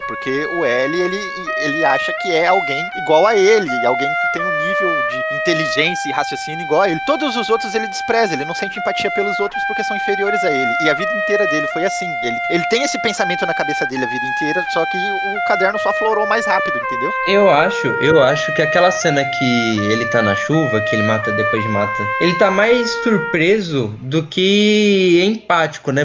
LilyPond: \new Staff \with { instrumentName = "trumpet" } { \time 4/4 \tempo 4 = 82 cis''2 dis''4 f''4 | fis''4 f''4 d''4 dis''4 | g''1 | f''4 g''4 f''4 dis''4 |
f''2 g''4 gis''4 | g''4 f''8 dis''8 d''4 c''4 | ais'4 dis''4 f''4 d''4 | dis''4 d''8 c''4. ais'4 | }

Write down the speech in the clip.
Porque o L, ele, ele acha que é alguém igual a ele, alguém que tem um nível de inteligência e raciocínio igual a ele. Todos os outros ele despreza, ele não sente empatia pelos outros porque são inferiores a ele. E a vida inteira dele foi assim. Ele, ele tem esse pensamento na cabeça dele a vida inteira, só que o caderno só aflorou mais rápido, entendeu? Eu acho, eu acho que aquela cena que ele tá na chuva, que ele mata depois de mata, ele tá mais surpreso do que empático, né?